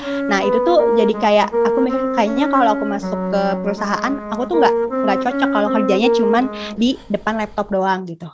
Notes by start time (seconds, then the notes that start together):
0.00 C#4
0.39 B3
0.77 A#3
1.11 G#3
1.51 A#3
1.87 C4
2.24 C#4
3.01 F#3
3.75 G#3
4.50 A#3
4.89 C4
5.26 C#4
5.64 C4
6.00 A#3
6.38 G#3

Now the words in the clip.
Nah itu tuh jadi kayak aku mikir kayaknya kalau aku masuk ke perusahaan aku tuh nggak nggak cocok kalau kerjanya cuman di depan laptop doang gitu.